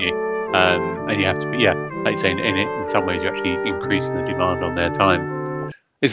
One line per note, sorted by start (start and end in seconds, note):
0.00 0.48 F#3
0.00 1.91 A3
0.00 0.46 A4
0.00 0.47 D5
0.46 0.96 E3
0.46 0.94 G4
0.46 0.95 C5
0.95 1.89 D3
0.95 1.91 F#4
0.95 1.90 D5
1.89 2.37 E3
1.89 2.39 G3
1.89 2.39 G4
1.89 2.85 C5
2.39 2.86 F#3
2.39 3.82 D4
2.39 3.33 A4
2.86 3.82 G3
2.86 3.81 A#4
3.33 4.76 G4
3.82 4.76 C3
3.82 4.78 D#4
3.82 5.72 A4
4.76 5.71 D3
4.76 5.25 D4
4.76 5.71 F#4
5.26 5.72 C4